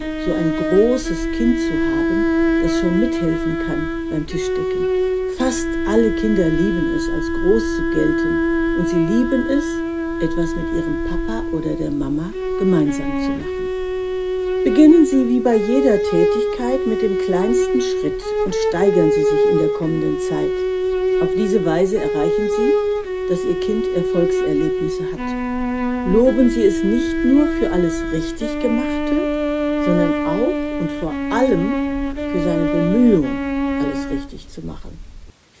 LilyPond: \new Staff \with { instrumentName = "viola" } { \time 4/4 \tempo 4 = 56 dis'4 e'2. | fis'4 e'2.~ | e'2.~ e'8 fis'8 | cis'8 fis'2 gis'4 fis'8~ |
fis'4 gis'16 a'16 gis'4 fis'4.~ | fis'8 gis'4 fis'2 b8~ | b8 e'2 d'4.~ | d'4 cis'4 d'4 cis'4 | }